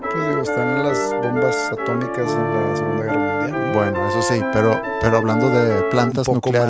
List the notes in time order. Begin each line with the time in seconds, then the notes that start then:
0.00 C#4 E4 A4 E5
0.44 D4 F5
0.86 G3 A#4 E5
1.10 F5
1.21 G5
1.32 A3 A4 F5
1.77 C#4 G4 E5
1.98 F4 D5
2.19 D3 A3
3.05 D4 A4 F5
3.50 E4 G4 C5 G5
3.93 F4 A5
4.36 C4 E4 G5
4.62 A#4
4.82 C#4 A4 A5
5.23 D4 F5
5.68 A3 C#4 E5
5.93 G4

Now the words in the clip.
Pues digo, están las bombas atómicas en la Segunda Guerra Mundial, ¿no? Bueno, eso sí, pero, pero hablando de un, plantas poco nucleares.